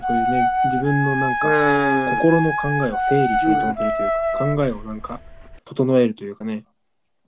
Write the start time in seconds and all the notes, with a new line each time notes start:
0.00 F#5
0.82 G#5
2.90 F#5
3.75 E5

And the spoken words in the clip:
そういうね、自分のなんか、うん。心の考えを整理整頓するというか、考えをなんか整えるというかね。